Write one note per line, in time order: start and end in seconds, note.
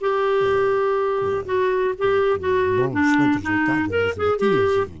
0.00 1.45 G4
1.45 1.94 F#4
1.98 2.39 G4
2.39 2.89 F#4
2.92 3.41 D4
3.41 3.89 D#4
3.89 4.14 A#4
4.16 4.38 G#4
4.38 4.87 G4